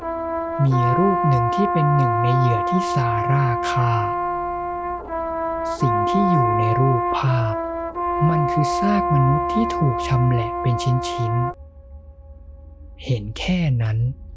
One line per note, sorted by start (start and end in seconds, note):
0.00 0.70 E4
0.70 5.04 F4
5.07 5.79 E4
5.79 7.23 F4
7.23 7.94 E4
7.94 11.54 F4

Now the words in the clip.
มีรูปหนึ่งที่เป็นหนึ่งในเหยื่อที่ซาร่าฆ่าสิ่งที่อยู่ในรูปภาพมันคือซากมนุษย์ที่ถูกชำแหละเป็นชิ้นๆ เห็นแค่นั้น